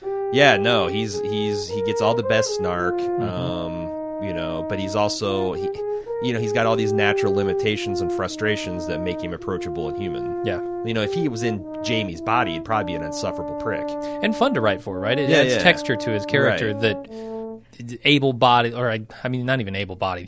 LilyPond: \new Staff \with { instrumentName = "horn" } { \time 4/4 \tempo 4 = 109 g'2 gis'4 ais'4 | c''8 gis'8 f'4 dis'2~ | dis'4. f'8 g'8 gis'8 ais'8 gis'8 | g'2 f'4 dis'4~ |
dis'4 f'2. | g'8 f'8 dis'4 e'4 d'4~ | d'2. cis'4 | d'2 cis'4 a4 | }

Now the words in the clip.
yeah, no, he's he's he gets all the best snark, Mm-hmm. um, you know, but he's also he, you know, he's got all these natural limitations and frustrations that make him approachable and human. Yeah. You know, if he was in Jaime's body, he'd probably be an insufferable prick. and fun to write for, right? It Yeah, adds yeah. texture to his character Right. that able bodied, or I, I mean, not even able bodied.